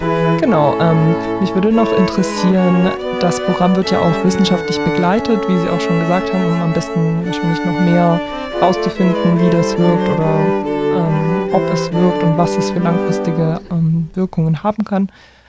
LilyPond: <<
  \new Staff \with { instrumentName = "violin" } { \time 4/4 \tempo 4 = 141 b'4 a'2. | cis''4 b'4 cis''4 d''4~ | d''4 e''4 fis''2 | e''1~ |
e''4 fis''2 d''4~ | d''4 e''8 d''8 c''4 d''8 c''8 | b'4 a'4 b'4 c''4 | d''4 b'4 g'2 | }
  \new Staff \with { instrumentName = "horn" } { \time 4/4 gis'4 e'2. | a'4 b'4 fis'2~ | fis'4 a'2.~ | a'1~ |
a'1 | gis'8 a'8 b'4 a'2 | g'4 fis'4 g'2 | a'4 g'4 d'2 | }
  \new Staff \with { instrumentName = "saxophone" } { \time 4/4 e'4 cis'2. | e'4. d'8 cis'4 b4~ | b4 cis'2 d'4 | cis'1~ |
cis'4 d'2. | f'4 e'2 d'4~ | d'2. e'4 | d'2 b2 | }
  \new Staff \with { instrumentName = "cello" } { \time 4/4 e4 a,2. | a4 gis4 ais4 b4~ | b4 a8 g8 fis8 e8 d4 | a1~ |
a4 d'2~ d'8 c'8 | b8 a8 gis4 a8 g8 fis4 | g4 d4 g8 fis8 e4 | fis8 d8 g2. | }
>>